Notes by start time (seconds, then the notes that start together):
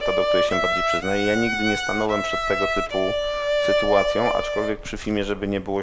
0.00 D5
0.50 E5
1.01 F#5
2.09 E5
2.90 D5